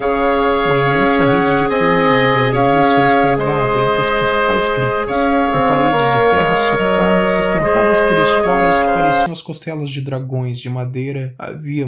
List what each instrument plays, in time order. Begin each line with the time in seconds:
0.00 bassoon C#3, clarinet G#4, oboe C#5, flute F5
0.86 bassoon C#4
1.25 flute F#5
1.69 bassoon C4, oboe D#5, flute G#5
2.52 bassoon C#4, oboe C#5, flute F5
3.37 bassoon G#3, oboe C5, flute D#5
5.06 bassoon C#4, oboe C#5, flute F5
5.51 bassoon C4
5.91 bassoon A#3, clarinet A#4
6.35 bassoon G#3
6.77 bassoon F#3, flute D#5
7.59 bassoon G#3, clarinet G#4, oboe C5
8.42 bassoon C#3, oboe C#5, flute F5
8.86 oboe C5